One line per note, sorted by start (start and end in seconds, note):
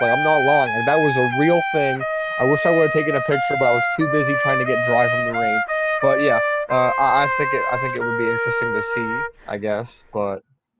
0.00 0.66 G5
0.66 1.31 G#5
1.31 1.98 G5
1.99 3.31 D#5
3.31 3.98 F5
3.99 4.65 D5
4.65 5.32 D#5
5.33 5.66 F5
5.67 5.99 D#5
5.99 6.66 D5
6.69 7.99 C5
7.99 9.33 A#4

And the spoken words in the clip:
Like I'm not lying. Like, that was a real thing. I wish I would have taken a picture, but I was too busy trying to get dry from the rain. But yeah, uh, I, I think it I think it would be interesting to see, I guess, but